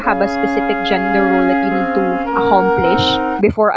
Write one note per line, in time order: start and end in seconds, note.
0.00 1.13 C#3
0.00 2.85 C#4
0.00 2.25 G#4
0.00 2.29 F5
1.15 1.69 C#4
1.69 2.25 C4
2.25 2.80 A#3
2.25 3.38 A#4
2.25 3.41 F#5
2.80 3.37 C4
2.80 3.41 D#4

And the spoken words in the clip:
have a specific gender role that you need to accomplish before